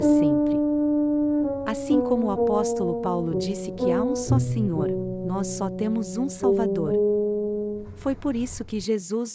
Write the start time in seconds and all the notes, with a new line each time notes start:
0.00 D4
1.43 C#4
1.90 B3
2.34 A#3
3.31 F#3
3.79 B3
4.28 B2
4.74 F#3
6.41 G3
6.85 G#3